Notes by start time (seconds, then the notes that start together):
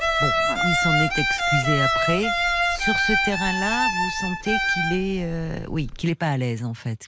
0.00 E5
0.55 F5
1.10 G5
1.38 F5
1.63 E5
2.22 F5
2.79 G5
3.31 A5
4.45 G5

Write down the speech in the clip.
Bon, il s'en est excusé après. Sur ce terrain-là, vous sentez qu'il est, oui, qu'il est pas à l'aise en fait,